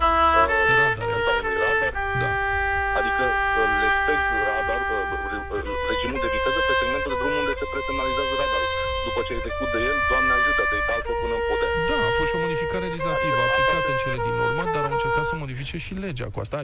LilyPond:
\new Staff \with { instrumentName = "oboe" } { \time 4/4 \tempo 4 = 125 e'4 a'4 ais'4 a'4 | g'1~ | g'2.~ g'8. b'16~ | b'8. c''2 b'4 c''16~ |
c''2.~ c''8. d''16~ | d''2. ais'4~ | ais'2. c''4~ | c''4. ais'4 a'8 ais'4 | }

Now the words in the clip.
uh, Radare. unui radar. Da. Adică uh, le spec radar, uh, uh, regimul de viteză pe segmentul de drum unde se presemnalizează radarul. După ce ai trecut de el, Doamne ajută, te-ai talpă până în podea. Da, a fost și o modificare legislativă adică aplicată se... în cele din urmă, dar au încercat să modifice și legea cu asta.